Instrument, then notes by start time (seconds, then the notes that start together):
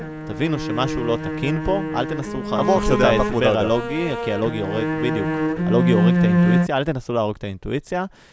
cello
0.00 D#3
2.24 G#3
3.32 A#3
4.45 D#3
5.58 F3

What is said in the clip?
תבינו שמשהו לא תקין פה, אל תנסו לחפש את ההסבר. הלוגי, כי הלוגי הורג, בדיוק, הלוגי הורג את האינטואיציה, אל תנסו להרוג את האינטואיציה.